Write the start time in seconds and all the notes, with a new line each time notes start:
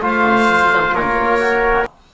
0.00 A3 F4 C5
0.07 F5
0.93 A#3 A#4 C#5
1.39 F#4